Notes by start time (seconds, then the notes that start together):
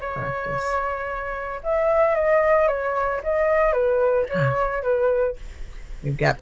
0.00 C#5
1.63 E5
2.15 D#5
2.67 C#5
3.23 D#5
3.72 B4
4.29 C#5
4.82 B4